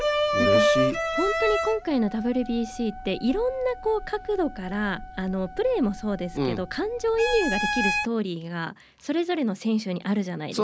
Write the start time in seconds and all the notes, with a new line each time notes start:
0.00 D5
0.93 E5
1.80 F#5
7.18 G#5